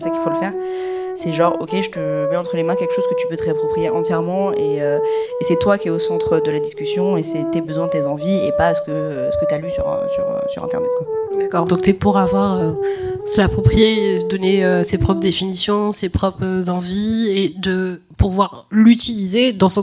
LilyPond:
\new Staff \with { instrumentName = "horn" } { \time 4/4 \tempo 4 = 125 e'4 fis'4. e'4 a'8 | cis''4 b'2 a'4~ | a'4 gis'4 a'4 b'4 | a'2 gis'4 e'4 |
cis''4 d''4. cis''8 d''4 | cis''2 b'4 a'8 g'8 | fis'4 b'4 a'8 g'8 fis'8 gis'8 | a'2 gis'4 e'4 | }